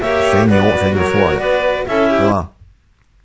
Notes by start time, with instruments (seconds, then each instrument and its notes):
0.00 double bass A#3, cello G4, violin C#5, clarinet E5
0.47 double bass B3, cello F#4, violin B4, clarinet D5
0.93 double bass F#3, violin A#4, clarinet C#5
1.38 double bass B3, violin B4, clarinet D5
1.86 double bass C#4, cello E4, violin A4, clarinet E5
2.09 violin G4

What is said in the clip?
谁牛谁去说去，对吧？